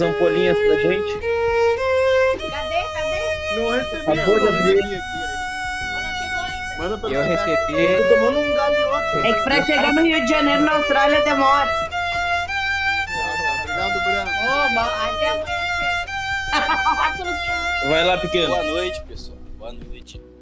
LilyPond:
\new Staff \with { instrumentName = "violin" } { \time 4/4 \tempo 4 = 101 gis'2 ais'4 c''4 | dis''2. e''4 | fis''1 | e''4 cis''4 d''4 e''4 |
fis''4 e''4 d''4 e''4 | f''4 g''4 a''4 f''4 | g''4 dis''4 f''4 g''4~ | g''4 f''4. dis''4. | }